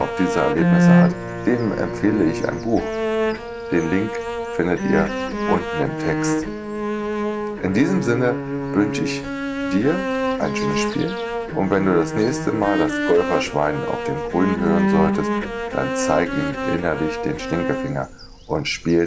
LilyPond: \new Staff \with { instrumentName = "cello" } { \time 4/4 \tempo 4 = 107 ais4 f4 ais,2~ | ais,4 a4 ais2~ | ais8 g8 c'8 gis8 ais8 dis4 gis8~ | gis4. cis2~ cis8~ |
cis8 cis'4 c'4 gis4 ais8~ | ais8 dis2 dis'8 d'8 c'8 | ais4. gis8 g4 gis8 ais8 | c'4 cis'8 c'8 ais4 c'4 | }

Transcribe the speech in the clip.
auf diese Erlebnisse hat, dem empfehle ich ein Buch. Den Link findet ihr unten im Text. In diesem Sinne wünsche ich dir ein schönes Spiel und wenn du das nächste Mal das Golferschwein auf dem Grün hören solltest, dann zeig ihm innerlich den Stinkefinger und spiel